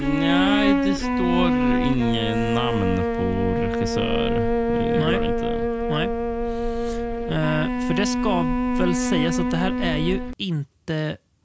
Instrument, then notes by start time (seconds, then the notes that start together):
viola
0.00 C#4
1.01 B3
1.98 A#3
7.39 B3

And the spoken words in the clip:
nej, det står ingen namn på regissör. Eh, Nej. Gör det inte. Nej. Eh, för det ska väl sägas att det här är ju inte